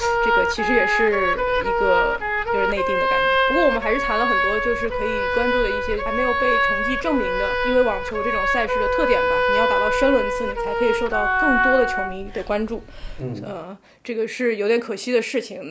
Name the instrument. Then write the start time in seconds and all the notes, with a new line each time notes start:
oboe
0.00 A#4
0.57 G#4
1.11 C#5
1.36 B4
1.63 A#4
2.20 G#4
2.45 A#4
2.76 C5
3.80 C#5
4.89 B4
5.97 C#5
7.03 B4
8.13 C#5
8.67 B4
10.55 A#4
11.10 F#4